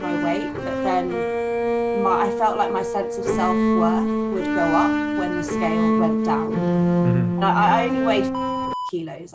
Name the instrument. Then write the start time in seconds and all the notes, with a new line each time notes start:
double bass
0.00 D4
0.57 C4
1.09 A#3
3.29 A3
4.38 D4
5.49 A3
6.54 F3
7.63 C4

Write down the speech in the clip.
my weight. But then, my I felt like my sense of self worth would go up when the scale went down. Mm-hmm. I, I, only weighed kilos.